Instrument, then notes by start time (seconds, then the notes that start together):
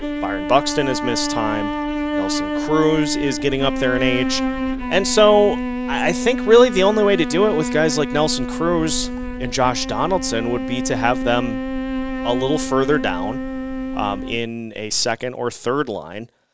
viola
0.00 D4
3.58 C4
4.78 B3
9.59 C4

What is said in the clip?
Byron Buxton has missed time, Nelson Cruz is getting up there in age. And so I think really the only way to do it with guys like Nelson Cruz and Josh Donaldson would be to have them a little further down um, in a second or third line.